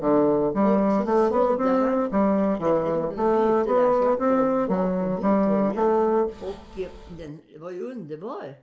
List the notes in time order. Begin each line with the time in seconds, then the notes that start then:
0.00 D3
0.54 G3
1.05 A3
1.31 B3
1.57 C4
2.11 G3
2.58 E3
3.16 A3
3.65 B3
4.18 C4
4.68 F#3
5.22 G3
5.75 A3